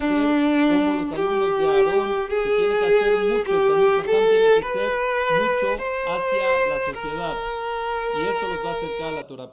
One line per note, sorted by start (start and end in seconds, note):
0.00 1.14 D4
1.15 2.29 G4
2.29 3.45 G#4
3.46 4.04 G4
4.06 4.62 A4
4.62 5.77 B4
5.77 6.93 C5
6.93 9.22 A#4